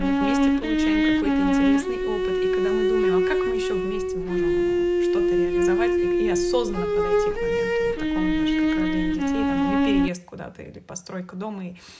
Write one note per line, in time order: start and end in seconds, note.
0.00 0.60 C#4
0.63 1.24 D#4
1.24 1.82 C#4
1.82 4.27 F#4
4.28 6.73 F4
6.73 7.35 G#4
7.35 7.96 A#4
7.96 9.18 D#4
9.18 10.08 C#4